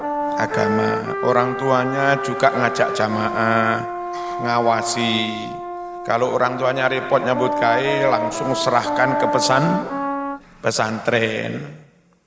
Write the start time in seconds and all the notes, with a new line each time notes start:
0.00 D4
0.50 A4
1.04 G4
3.07 F4
7.31 D4
7.83 D#4
8.32 E4
8.83 D4
9.89 C#4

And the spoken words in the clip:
agama. Orang tuanya juga ngajak jamaah, ngawasi. Kalau orang tuanya repot nyambut kai, langsung serahkan ke pesan pesantren.